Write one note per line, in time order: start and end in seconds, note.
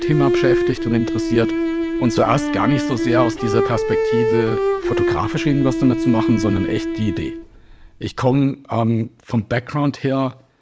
0.00 0.74 F4
0.76 2.24 E4
2.24 2.97 D4
2.97 3.33 E4
3.38 3.73 G4
3.73 4.45 A4
4.45 4.81 G4
4.81 5.19 F4
5.20 7.42 E4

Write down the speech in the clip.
Thema beschäftigt und interessiert. Und zuerst gar nicht so sehr aus dieser Perspektive, fotografisch irgendwas damit zu machen, sondern echt die Idee. Ich komme ähm, vom Background her